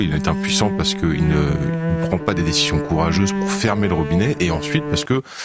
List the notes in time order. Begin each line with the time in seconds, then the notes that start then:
0.01 G3
1.10 F#3
1.44 E3
2.19 D3
2.92 G3
3.60 A3
4.34 D3